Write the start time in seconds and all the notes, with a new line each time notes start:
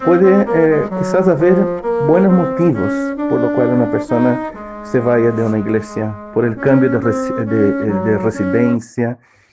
0.00 C#4
0.22 C4
0.45 A#3
0.69 G#3
0.89 F#3
1.39 F3
1.82 A#3
2.27 C4
2.72 C#4
3.16 D4
4.08 D#4
4.53 G#3
6.55 C#4
7.01 C4
7.45 C#4
7.87 F#3
8.33 C#4